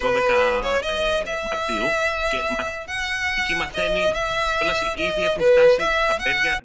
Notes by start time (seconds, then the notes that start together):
0.00 B4
0.62 C#5
0.82 D#5
1.26 E5
2.87 F#5
3.74 D#5
4.14 E5
4.97 D#5
5.39 B4
5.79 E5
6.19 F#5